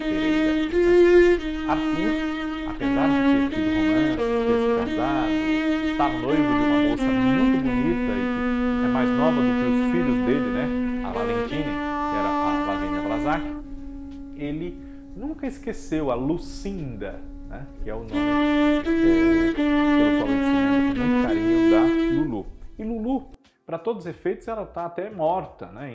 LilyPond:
\new Staff \with { instrumentName = "viola" } { \time 4/4 \tempo 4 = 86 dis'4 f'4 dis'2 | cis'4 dis'4 ais4 dis'4~ | dis'4 d'4 c'4 b4~ | b1 |
ais8 d'2. cis'8~ | cis'1~ | cis'2 d'4 e'4 | d'4 cis'4 b8 e'4. | }